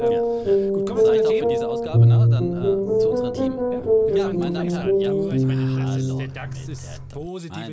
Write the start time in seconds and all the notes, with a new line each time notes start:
0.00 A#3
0.45 G3
0.95 A3
1.41 A#3
1.93 A#2
2.39 F3
2.62 G3
2.88 A3
3.10 B3
3.37 C4
3.57 B3
3.86 A3
4.09 G3
4.33 F3
4.84 G3
5.30 C3